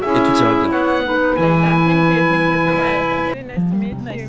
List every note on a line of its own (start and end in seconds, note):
0.00 0.70 C#4
0.00 1.04 E4
0.00 0.67 G#4
0.00 0.67 E5
0.69 1.37 B3
0.69 1.02 C#5
0.69 1.35 F#5
1.04 1.37 D#4
1.04 3.34 B4
1.35 2.71 E3
1.35 3.34 E4
1.35 3.34 G#5
2.72 3.34 E4